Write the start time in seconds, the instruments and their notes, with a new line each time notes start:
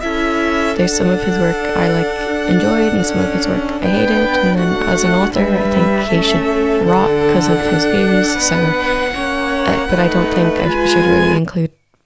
0.00 cello C#4, viola E4, violin A4 E5
0.76 cello D4, viola D4, violin F#5
3.06 cello C#4
3.80 cello B3, violin B4 G5
4.54 cello A3, violin F#4 F#5
5.34 cello G3, violin B4 E5
6.06 cello A3, viola C#4, violin A4
6.83 cello D3, viola D4, violin F#5
7.62 cello D4
8.34 cello B3, violin B4
9.13 cello A#3, viola C#4, violin C#5
9.87 cello A3, viola D#4, violin B4
10.64 cello G#3, viola F4, violin G#5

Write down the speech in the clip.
there's some of his work I like enjoyed and some of his work I hated. And then as an author, I think he should rot because of his views. So, uh, but I don't think I should really include,